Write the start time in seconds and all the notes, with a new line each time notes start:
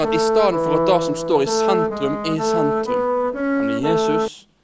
0.02 A3
0.49 E3
1.44 A3
1.89 G#3
2.37 A3
2.85 B3
3.33 C#4
3.82 A3